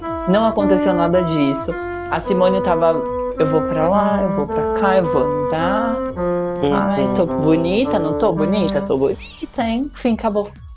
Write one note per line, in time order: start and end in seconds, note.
0.00 0.56 E4
0.57 1.12 D4
1.12 1.67 E4
1.69 2.23 F4
2.23 3.34 B3
3.36 3.91 C4
3.91 4.47 G3
4.47 5.01 A3
5.01 5.57 B3
5.57 6.12 C4
6.15 6.68 F3
6.68 7.24 G3
7.25 7.81 C3
7.82 8.34 D3
8.34 8.90 G3